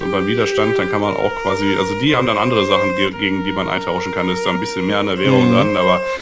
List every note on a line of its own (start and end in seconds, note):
0.00 1.02 G4
1.02 2.05 A#4
2.07 3.10 C5
3.11 5.15 A#4
5.15 6.18 C5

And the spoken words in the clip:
Und beim Widerstand, dann kann man auch quasi, also die haben dann andere Sachen, ge gegen die man eintauschen kann, das ist dann ein bisschen mehr an der Währung Mhm. dran, aber